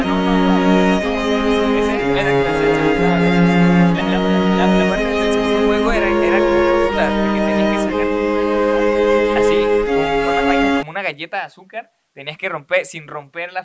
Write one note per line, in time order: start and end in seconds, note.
0.00 1.00 F#3
0.00 1.01 C#4
0.00 1.01 A#4
0.00 1.97 D#5
1.00 1.99 G#3
1.00 1.99 C4
1.00 3.97 G#4
1.99 2.46 C#3
1.99 4.94 C#4
1.99 3.94 F5
2.46 2.95 D#3
2.97 3.96 F3
3.94 4.97 A#4
3.94 5.90 D#5
4.00 4.93 F#3
4.93 6.89 G#3
4.93 5.92 C4
4.93 5.94 G#4
5.93 6.91 F4
5.93 7.91 A#4
5.93 6.91 C#5
6.89 7.87 G3
6.89 9.87 D#4
6.89 7.89 D#5
7.89 9.85 G#3
7.89 10.83 G#4
7.89 9.85 C5
9.85 10.83 C#4
9.85 10.83 F5